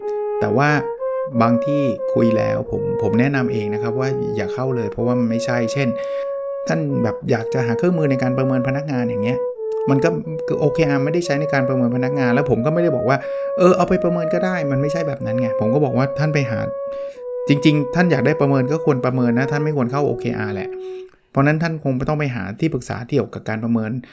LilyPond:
\new Staff \with { instrumentName = "horn" } { \time 4/4 \tempo 4 = 91 gis'4 ais'8 c''8 cis''4 c''4 | ais'4 gis'2 ais'8 b'8 | cis''2~ cis''8 b'8 ais'4 | cis''4. b'4 a'4 b'8~ |
b'4 cis''4 b'4 dis''4 | cis''4 dis''4 cis''4 c''4 | cis''2 b'2~ | b'4 ais'4 fis'2 | }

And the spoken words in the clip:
แต่ว่าบางที่คุยแล้วผมผมแนะนำเองนะครับว่าอย่าเข้าเลยเพราะว่ามันไม่ใช่ เช่นท่านแบบอยากจะหาเครื่องมือในการประเมินพนักงานอย่างเงี้ยมันก็ คือ OKR ไม่ได้ใช้ในการประเมินพนักงาน แล้วผมก็ไม่ได้บอกว่า เออเอาไปประเมินก็ได้ มันไม่ใช่แบบนั้นไงผมก็บอกว่าท่านไปหา จริง ๆ ท่านอยากได้ประเมินก็ควรประเมินนะท่านไม่ควรเข้า OKR แหละ เพราะนั้นท่านคงต้องไปหาที่ปรึกษาเกี่ยวกับการประเมิน